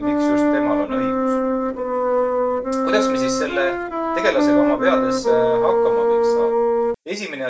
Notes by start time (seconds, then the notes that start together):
0.00 D4
0.87 C4
1.75 B3
2.63 C4
3.48 F4
3.90 E4
4.35 D4
4.77 C4
5.23 A#3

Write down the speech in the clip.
miks just temal on õigus. Kuidas me siis selle tegelasega oma peades eh, hakkama võiks saada? esimene